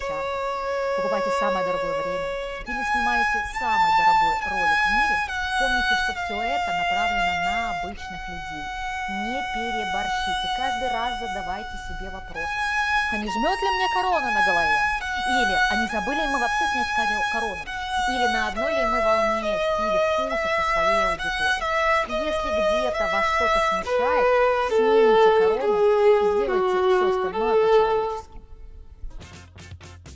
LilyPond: \new Staff \with { instrumentName = "violin" } { \time 4/4 \tempo 4 = 68 cis''2. gis''4 | a''4 gis''4 fis''4 f''4~ | f''4 fis''2.~ | fis''2 gis''4 ais''4 |
gis''4 fis''4 gis''2 | fis''4 e''4 dis''4 e''4 | fis''8 e''8 dis''4 e''4 b'4 | a'4 gis'4 fis'4 a'4 | }